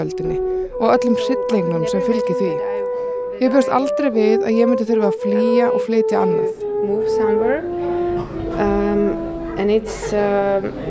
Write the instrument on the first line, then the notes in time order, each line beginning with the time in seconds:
horn
0.00 F#4
0.71 B4
3.44 C5
3.80 D5
4.13 G4
4.49 C5
4.86 A4
5.18 B4
5.86 A4
6.57 G#4
6.89 A4
7.58 F4
8.30 E4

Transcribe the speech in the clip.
öldinni og öllum hryllingnum sem fylgir því. Ég bjóðst aldrei við að ég myndi þurfa að flýja og flytja annað. Um, and it's, uh,